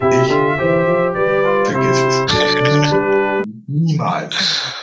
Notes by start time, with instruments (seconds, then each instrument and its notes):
0.00 tuba C3, trombone E4, horn G4, trumpet E5
0.28 tuba D3, trombone F4
0.58 tuba E3, trombone G4, horn C5
0.86 tuba F3
1.13 tuba G3, horn B4, trumpet D5
1.45 trombone F4
1.72 tuba C3, trombone E4, horn G4, trumpet C5
2.28 tuba F#3, trombone D4, horn A4, trumpet D5
2.90 tuba G3, horn G4, trumpet B4